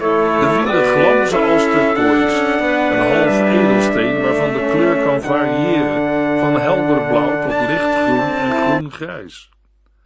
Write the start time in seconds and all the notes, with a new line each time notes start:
0.00 A3 E4 A4 C#5
0.63 B3 F#4 B4 D5
1.31 C#4 E4 A4 E5
1.96 D4 F#5
2.30 C#4
2.59 B3 B4
2.96 A3
3.25 G3 E5
3.92 A3 A4
4.55 C#4
5.23 D3 D4 F#5
7.50 D4 A5
8.17 C4
8.48 E4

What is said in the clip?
De wielen glanzen als turkoois, een half edelsteen waarvan de kleur kan variëren van helder blauw tot lichtgroen en groen-grijs.